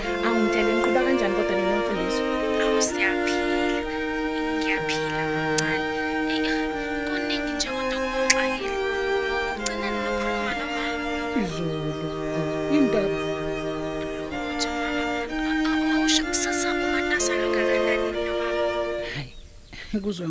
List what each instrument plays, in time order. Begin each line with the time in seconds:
0.00 cello A3, viola F4, violin C5 F5
0.96 cello A#3, violin D5
1.44 violin A#4
1.92 cello C4, viola D#4, violin D#5
2.40 violin A4
2.87 cello D4, viola F4, violin A#4 F5
3.82 cello D#4, viola D#4, violin G5
4.79 cello D#3
5.76 cello D#4
6.72 cello D4
7.64 cello C4, violin C5 G#5
8.58 cello A#3, violin G4 G5
9.55 cello G#3, violin C5 F5
10.51 cello A#3, viola D4, violin A#4
11.47 cello D#3, viola G4, violin D#5
14.30 cello A#3, viola D4, violin F5
15.26 viola D#4, cello D#4, violin G5
16.21 cello D4, viola F4, violin F5
17.17 cello A3, violin C5 D#5
18.12 cello A#3, violin A#4 D5